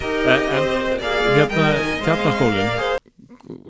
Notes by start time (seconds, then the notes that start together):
0.00 D#4 G4 A#4 D#5
0.51 C4 C5
0.98 A#3 G#4 D5 F5
1.24 G#3
1.49 G3 A#4 D#5 G5
1.75 D#3 G#5
1.99 G#3 C5 F5
2.48 A#3 A#4
2.55 D5
2.76 G#4 C5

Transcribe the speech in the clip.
En, en uh, hérna tjarnaskólin